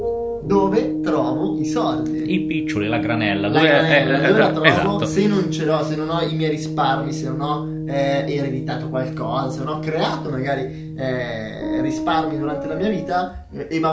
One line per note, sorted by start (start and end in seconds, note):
0.00 0.43 A#3
0.45 11.59 D#3
11.61 12.46 D#4
12.46 13.29 C#4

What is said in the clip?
Dove trovo i soldi? I piccioli, la granella, La dove, granella, eh, dove la eh, trovo? esatto. Se non ce l'ho, se non ho i miei risparmi, se non ho eh, ereditato qualcosa, se non ho creato magari eh, risparmi durante la mia vita, eh, e ma